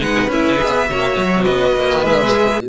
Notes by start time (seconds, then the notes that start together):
0.00 G#3 D#4 B4 F#5
0.27 C#4 E4 E5
0.58 B3 G#4
0.89 A#3 F#4 C#5
1.16 F#3
1.44 B3 B4 D#5
1.76 A#3
2.03 G#3 G#4 E5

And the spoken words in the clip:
exactement texte, ça. commentateur, ah non, mais c'est